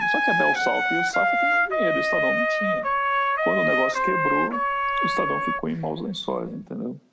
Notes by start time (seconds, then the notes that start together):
0.00 G#5
0.55 F#5
1.13 F5
1.70 D#5
2.83 C#5
3.37 D#5
3.94 C5
4.51 C#5